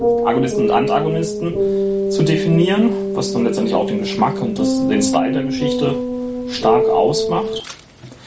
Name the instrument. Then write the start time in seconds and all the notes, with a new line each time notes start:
tuba
0.00 A#3
0.49 G#3
1.53 G3
4.57 C4
5.58 B3
6.61 A3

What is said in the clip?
Agonisten und Antagonisten zu definieren, was dann letztendlich auch den Geschmack und das, den Style der Geschichte stark ausmacht.